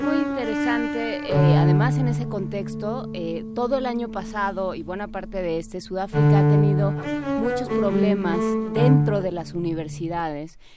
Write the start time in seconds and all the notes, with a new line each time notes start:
0.00 C#4
0.41 D4
1.32 D3
2.19 A3
6.13 D3
7.03 D4
7.22 C#4
7.43 B3
7.69 A3
7.89 G3
8.33 A3
8.76 D3